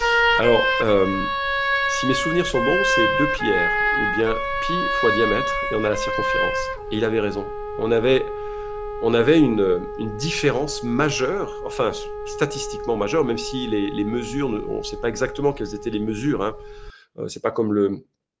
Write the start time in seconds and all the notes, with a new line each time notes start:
0.00 A#4
0.42 C5
0.87 C#5
2.53 C5
3.38 G#4
4.25 C#5
5.92 C5
6.76 G#4